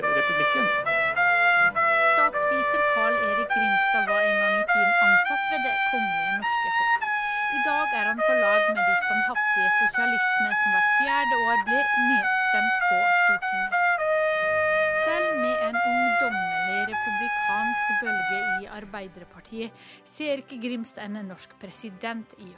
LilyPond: \new Staff \with { instrumentName = "trumpet" } { \time 4/4 \tempo 4 = 103 d''4. e''8 f''4 e''4 | d''2 g''4 dis''4 | f''4 g''2 ais''4 | gis''2 dis''4 f''8 fis''8 |
gis''4 fis''4 gis''4 ais''4 | gis''4 fis''4 f''4 fis''8 f''8 | dis''2. f''4 | fis''4 gis''2 fis''4 | }